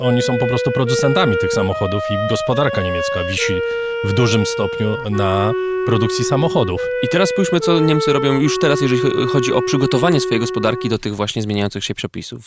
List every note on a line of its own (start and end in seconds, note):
0.00 0.85 B4
0.85 1.69 A#4
1.69 2.50 D#5
2.50 3.35 C#5
3.37 5.06 A#4
5.10 6.74 F#4
6.74 7.59 B4
7.59 8.42 A4
8.42 10.96 F#4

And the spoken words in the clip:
oni są po prostu producentami tych samochodów i gospodarka niemiecka wisi w dużym stopniu na produkcji samochodów. I teraz spójrzmy, co Niemcy robią już teraz, jeżeli chodzi o przygotowanie swojej gospodarki do tych właśnie zmieniających się przepisów.